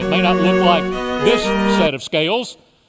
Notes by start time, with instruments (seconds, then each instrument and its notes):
0.00 cello F#3, viola A#3, violin F#4 C#5
0.91 viola B3, cello B3, violin D#5
1.19 violin G#4
1.42 cello G3, viola A#3, violin A#4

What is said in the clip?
It may not look like this set of scales,